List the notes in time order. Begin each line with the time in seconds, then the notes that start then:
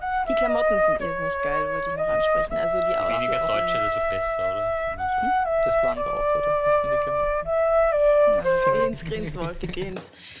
0.00 F#5
0.25 E5
0.48 D#5
0.99 C#5
1.97 D#5
2.49 E5
4.97 F#5
5.44 E5
5.95 D5
7.44 E5
7.92 D5
8.43 C5